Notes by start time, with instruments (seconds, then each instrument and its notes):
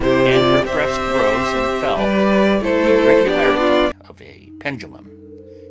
0.00 cello C3, viola E4, violin G4 C5
0.31 viola F4, violin D5
0.64 cello C4, viola G4, violin C5 E5
1.94 cello G3, violin B4 D5
2.60 cello A3, viola E4, violin A4 C5
3.25 cello B3, viola D4, violin G4 D5
3.58 violin F4